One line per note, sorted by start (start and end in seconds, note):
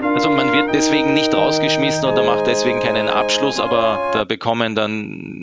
0.00 0.67 D4
0.00 0.67 F4
0.00 2.03 A#4
0.00 0.67 F5
0.67 3.53 D#4
0.67 1.34 D#4
0.67 2.02 G5
1.34 2.02 D#3
2.03 3.54 G#3
2.03 3.54 C5
2.03 4.21 G#5
3.54 4.21 C#4
3.54 4.21 F4
3.54 4.21 C#5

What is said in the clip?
Also man wird deswegen nicht rausgeschmissen oder macht deswegen keinen Abschluss, aber da bekommen dann